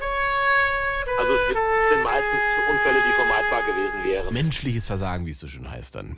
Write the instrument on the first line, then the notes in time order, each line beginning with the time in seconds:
oboe
0.00 C#5
1.06 B4
1.54 A4
2.07 G#4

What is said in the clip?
Also es sind meistens Unfälle, die vermeidbar gewesen wären. Menschliches Versagen, wie es so schön heißt dann.